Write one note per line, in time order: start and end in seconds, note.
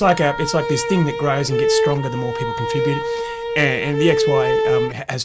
0.01 1.48 A#4
1.49 1.96 A4
1.96 3.92 A#4
3.92 4.90 A4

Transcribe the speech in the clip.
like a it's like this thing that grows and gets stronger the more people contribute, and, and the XY um, has